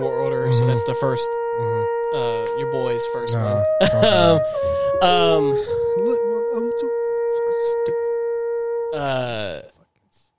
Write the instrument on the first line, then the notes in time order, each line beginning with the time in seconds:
horn
0.00 A#4
3.42 D#5
4.53 C#5
5.07 G#4
5.67 A#4